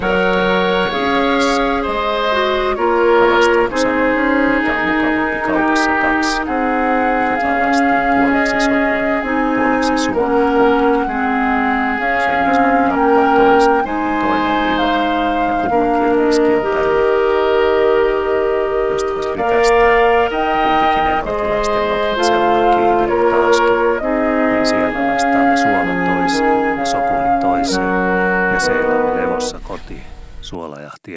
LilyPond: <<
  \new Staff \with { instrumentName = "flute" } { \time 4/4 \tempo 4 = 65 fis''4 f''4 dis''4 cis''4 | c''4 ais'2 fis''4 | f''4 dis''4 gis''4 fis''4~ | fis''4 f''4 g''4 gis''4 |
f''4. dis''2~ dis''8~ | dis''4 f''4 g''4 dis''4 | f''4 cis''4 dis''4 f''4 | gis''4 f''4 ais'4 b'4 | }
  \new Staff \with { instrumentName = "oboe" } { \time 4/4 cis''2 c''4 ais'4 | gis'2 g'4 gis'4~ | gis'2. ais'4 | gis'2 ais'4 c''4~ |
c''4 ais'2.~ | ais'4 d''4 dis''4 c''4~ | c''4 ais'4 gis'2~ | gis'2 fis'2 | }
  \new Staff \with { instrumentName = "clarinet" } { \time 4/4 ais'4 gis'4. fis'8 f'4 | dis'1 | cis'2 dis'4 cis'4 | c'4 cis'2 dis'4~ |
dis'4 d'4 g'2~ | g'4 ais'2 gis'4 | f'2 dis'4 cis'4~ | cis'2. b4 | }
  \new Staff \with { instrumentName = "bassoon" } { \time 4/4 fis4 cis'4 gis4 ais4 | c'8 cis'8 dis'2 c'4 | cis'2 c'4 ais4 | gis4 cis'8 c'8 ais4 gis4~ |
gis4 ais4 dis2~ | dis4 ais4 dis'4 gis4 | a4 ais4 c'4 cis'4 | f8 dis8 cis4 fis4 dis4 | }
>>